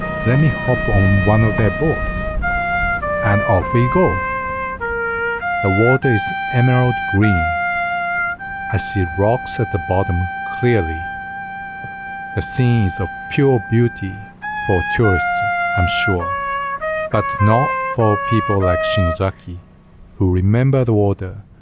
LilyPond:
\new Staff \with { instrumentName = "trumpet" } { \time 4/4 \tempo 4 = 100 dis''1 | f''4 d''4 c''2 | ais'4 f''4 g''2 | f''2 g''2~ |
g''1~ | g''1 | gis''4 f''2 cis''4 | dis''8 cis''8 c''4 cis''4 dis''4 | }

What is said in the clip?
let me hop on one of their boats. And off we go. The water is emerald green. I see rocks at the bottom clearly. The scene is of pure beauty for tourists, I'm sure, but not for people like Shinozaki, who remember the water